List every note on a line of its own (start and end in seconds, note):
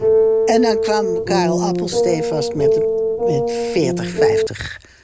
0.00 1.26 A3
1.26 1.90 F3
1.92 2.56 A#3
2.57 3.18 A3
3.18 3.81 A#3
3.81 4.13 F3
4.15 4.47 A3